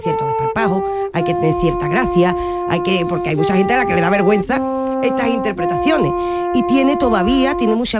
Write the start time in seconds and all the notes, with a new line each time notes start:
0.00 A4
0.54 G4
1.11 F4
3.33 G4
4.44 C4
5.54 F4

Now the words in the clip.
cierto desparpajo, hay que tener cierta gracia, hay que porque hay mucha gente a la que le da vergüenza estas interpretaciones y tiene todavía, tiene mucha